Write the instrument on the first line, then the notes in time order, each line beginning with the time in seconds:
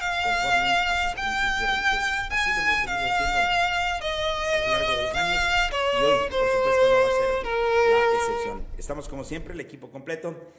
violin
0.00 F5
1.16 G5
2.30 G#5
2.86 F5
4.00 D#5
5.13 F5
5.71 C#5
6.31 C5
7.43 A#4